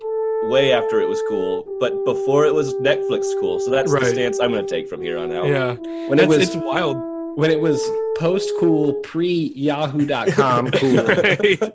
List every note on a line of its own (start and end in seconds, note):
0.00 1.64 A4
1.66 4.95 G4
4.95 5.76 F#4
5.76 7.40 E4
7.41 8.23 A4
8.24 9.06 G#4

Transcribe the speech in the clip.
way after it was cool, but before it was Netflix cool. So that's the stance I'm going to take from here on out. yeah, when it was it's wild. when it was post cool, pre Yahoo.com cool, Right.